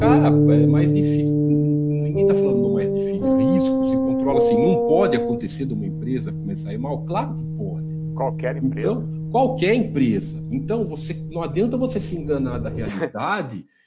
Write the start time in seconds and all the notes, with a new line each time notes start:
0.00 D3
2.13 G3
3.21 C4
4.31 A#3
5.37 D#3